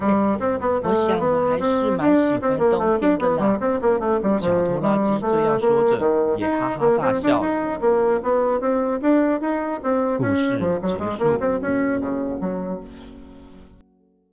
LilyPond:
\new Staff \with { instrumentName = "bassoon" } { \time 4/4 \tempo 4 = 150 g4 c'8 b8 a4 b4 | c'4 d'4 c'8 ais8 a8 d'8 | b8 g8 c'8 ais8 a8 g8 f4 | g4 a4 ais4 dis4 |
dis'4 ais8 c'8 d'8 dis'4 ais8~ | ais8 b4 c'4 d'4 dis'8~ | dis'8 c'4 cis'4 f8 fis8 gis8 | ais8 c'8 cis'4 cis4 fis4 | }